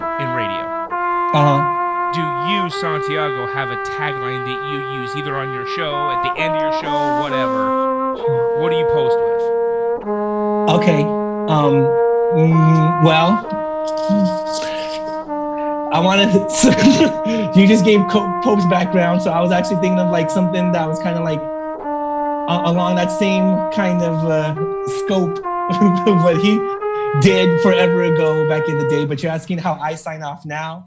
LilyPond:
\new Staff \with { instrumentName = "trombone" } { \time 4/4 \tempo 4 = 66 e'4 f'2 g'4~ | g'2~ g'8 f'8 dis'8 d'8 | c'4 ais2 gis4~ | gis8. ais4 f'4 dis'4~ dis'16~ |
dis'8. d'4 dis'2 f'16~ | f'8. dis'2.~ dis'16 | d'4 dis'2 g'4 | f'4 g'8 gis'8 ais'2 | }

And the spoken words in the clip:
in radio. Uh huh. Do you, Santiago, have a tagline that you use either on your show, at the end of your show, whatever? What do you post with? Okay. Um. mm, well, I wanted. To, you just gave Pope's background, so I was actually thinking of like something that was kind of like uh, along that same kind of uh, scope of what he did forever ago back in the day. But you're asking how I sign off now.